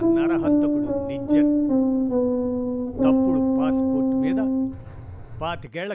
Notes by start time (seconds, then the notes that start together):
0.00 E4
0.43 D4
0.85 C#4
1.27 D4
1.68 C4
2.09 B3
2.97 C4